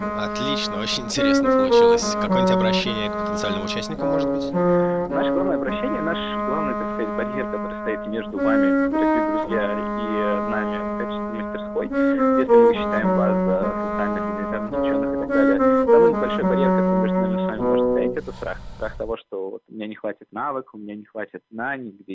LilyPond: \new Staff \with { instrumentName = "bassoon" } { \time 4/4 \tempo 4 = 106 gis2 cis'8 c'8 ais8 gis8 | fis4 gis2 cis4 | f4 cis4 gis2~ | gis2~ gis8. cis'4 dis'16~ |
dis'8. gis2.~ gis16~ | gis4 cis'8 c'8 ais8 gis8 fis4 | gis2 cis4 cis'8 c'8 | ais8 gis8 fis2 b,4 | }